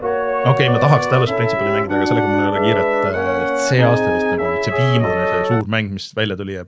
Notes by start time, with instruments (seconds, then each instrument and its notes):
0.00 tuba A#3, trombone F#4, horn C#5, trumpet C#5
0.63 tuba B3, trumpet D5
0.96 horn B4
1.25 tuba C#4, trombone E4, horn A4, trumpet E5
1.56 horn G4
1.86 tuba D4, trombone D4, horn F#4, trumpet F#5
2.50 tuba G#3, horn B4, trumpet E5
3.12 tuba A#3, trombone C#4, horn C#5, trumpet F#5
3.74 tuba C4, trombone D#4, horn G#4, trumpet G#5
4.38 tuba C#4, trombone E4, trumpet E5
4.68 trombone G#4, horn C#5
4.99 tuba F#3, trombone A4, trumpet D#5
5.50 trumpet F#5